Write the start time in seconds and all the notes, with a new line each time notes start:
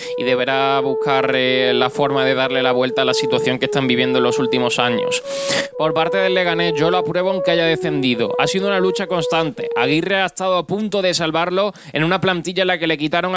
0.00 B4
0.49 A4
1.43 G#4
1.92 A4
2.41 B4
2.85 A4
3.58 G#4
3.81 A4
4.75 B4
5.21 C#5
5.72 B4
6.43 A4
7.15 C#5
7.62 F#4
8.10 B4
8.56 A#4
9.04 B4
9.56 A#4